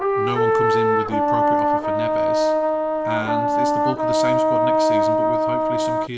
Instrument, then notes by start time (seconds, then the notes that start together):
trombone
0.00 G4
0.35 A4
1.10 D4
1.82 D#4
3.26 D4
3.96 D#4